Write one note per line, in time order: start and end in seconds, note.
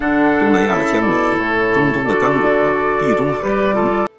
0.00 0.66 D3
0.00 0.68 D4
0.00 3.40 A4
0.00 0.67 F#5
0.67 1.01 C#3
0.67 2.05 E4
0.67 1.01 E5
1.01 1.37 B2
1.01 1.35 D5
1.37 2.04 A2
1.37 2.04 C#5
2.04 3.40 D3
2.04 3.40 F#4
2.04 4.07 D5
3.40 4.07 G3
3.40 3.73 G4
3.40 3.75 B4
3.73 4.07 F4
3.73 4.07 A4